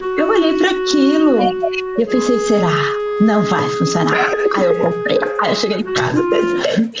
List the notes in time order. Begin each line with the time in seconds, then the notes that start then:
0.00 F#4
2.05 G#4
5.84 F#4
6.13 F4